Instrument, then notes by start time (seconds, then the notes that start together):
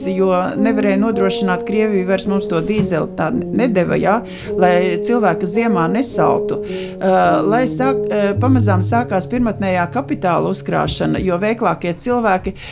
tuba
0.00 C#4
0.55 C4
1.12 A#3
2.24 G#3
2.77 F#3
3.33 F3
3.87 F#3
4.44 G#3
5.54 A#3
6.12 G#3
6.66 F#3
7.24 D#3
7.78 G#3
8.34 G#2
8.89 C#3